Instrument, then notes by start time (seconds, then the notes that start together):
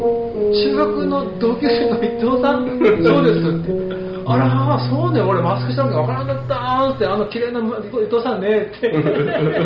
tuba
0.00 A#3
0.34 G#3
0.98 F#3
1.63 A#3
2.27 B3
2.95 E3
3.66 F#3
4.26 B2